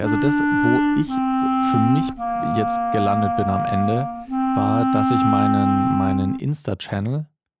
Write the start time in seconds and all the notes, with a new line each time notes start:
0.00 D4
1.06 C4
2.16 A#3
4.27 C4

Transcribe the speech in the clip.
Also das, wo ich für mich jetzt gelandet bin am Ende, war, dass ich meinen, meinen Insta-Channel